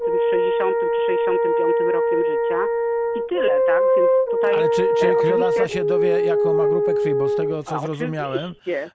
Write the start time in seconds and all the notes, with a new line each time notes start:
0.00 A#4
3.34 C5
4.26 A#4
5.69 G#4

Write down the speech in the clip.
tym 60 czy 65 rokiem życia. I tyle, tak? Więc tutaj. Ale czy, e, czy oczywiście- krwiodawca się dowie, jaką ma grupę krwi? Bo z tego, co A, zrozumiałem, oczywiście,